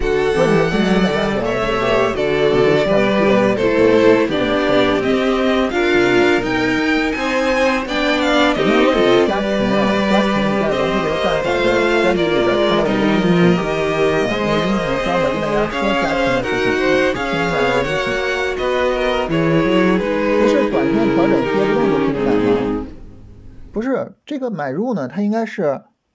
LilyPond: <<
  \new Staff \with { instrumentName = "violin" } { \time 4/4 \tempo 4 = 84 fis''2 e''4 d''4~ | d''4 c''4 d''4 dis''4 | f''4 g''4 gis''4 g''8 f''8 | dis''4 d''2 dis''4 |
f''4 d''4 dis''2~ | dis''2 f''4 fis''4 | f''4 fis''4 dis''4 cis''4 | b'4 ais'2 gis'4 | }
  \new Staff \with { instrumentName = "violin" } { \time 4/4 a'4 d''4 cis''4 a'4 | b'4 a'4 g'2 | ais'2 c''4 d''4 | g'8 a'8 b'2 c''4~ |
c''4 ais'2. | c''2 cis''8 c''8 ais'8 c''8 | cis''2 b'8 ais'8 gis'4~ | gis'2 g'4 dis'4 | }
  \new Staff \with { instrumentName = "viola" } { \time 4/4 fis'8 g'8 a'4. g'8 fis'4 | g'4 e'4 d'4 c'4 | f'4 dis'2 d'4 | dis'8 f'8 g'2. |
f'2 dis'8 f'8 g'4 | gis'2. fis'4 | gis'4 fis'2 e'4 | dis'4 e'4 dis'8 cis'8 c'4 | }
  \new Staff \with { instrumentName = "cello" } { \time 4/4 d8 e8 fis8 g8 a4 d4 | g4 a4 b4 c'4 | d'4 dis'4 c'4 b4 | c'4 g2 c'8 ais8 |
a4 ais8 gis8 g8 f8 dis4 | gis8 ais8 c'8 gis8 cis'4 dis'4 | cis'8 b8 ais4 b4 e8 fis8 | gis4 cis4 dis4 gis,4 | }
>>